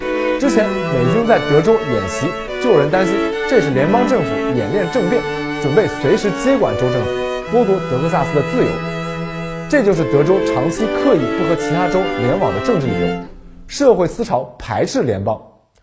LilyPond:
<<
  \new Staff \with { instrumentName = "violin" } { \time 4/4 \tempo 4 = 145 b'4 e''2 fis''4 | e''2 d''4 e''4 | fis''4 e''2 fis''4~ | fis''1 |
d''4 dis''4 e''2~ | e''1 | c''2 d''4 e''4 | f''2 e''4 f''4 | }
  \new Staff \with { instrumentName = "violin" } { \time 4/4 fis'4 b'4. cis''8 d''4 | cis''2 b'4 a'4~ | a'4 b'4 a'2~ | a'2~ a'8 b'8 cis''4 |
b'1~ | b'1 | a'2 g'4 a'4~ | a'4 g'2 a'4 | }
  \new Staff \with { instrumentName = "viola" } { \time 4/4 dis'4 e'8 fis'8 g'4 a'4~ | a'2 fis'4 e'4 | d'8 cis'8 d'4 cis'4 d'4~ | d'2. cis'4 |
fis'2 gis'2~ | gis'1 | e'2 d'4 e'4 | d'2 c'2 | }
  \new Staff \with { instrumentName = "cello" } { \time 4/4 a4 g4 e4 d4 | a2 b4 cis'4 | d'4 g4 a4 d4~ | d2 d'4 ais4 |
b2 e2~ | e1 | a2 b4 cis'4 | d'4 b4 c'4 f4 | }
>>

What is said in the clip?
之前美军在德州演习，就有人担心这是联邦政府演练政变，准备随时接管州政府，剥夺德克萨斯的自由。这就是德州长期刻意不和其他州联网的政治理由。社会思潮排斥联邦。